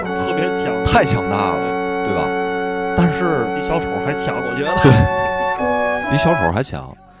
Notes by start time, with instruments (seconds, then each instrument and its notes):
0.00 tuba F#3, trombone C#4, horn A4, trumpet F#5
4.64 trombone F#4, horn C#5, trumpet A5
5.57 tuba B3, horn D5, trumpet G#5
6.02 tuba C#4, trombone E4, horn E5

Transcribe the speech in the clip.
特别强，太强大了对，对吧？但是比小丑还强，我觉得对。比小丑还强，